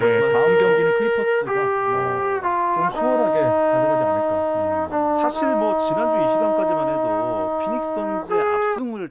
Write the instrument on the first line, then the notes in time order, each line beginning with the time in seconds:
trombone
0.00 A#4
1.46 G4
2.43 F4
2.95 D#4
4.89 D4
5.33 D#4
8.29 G#4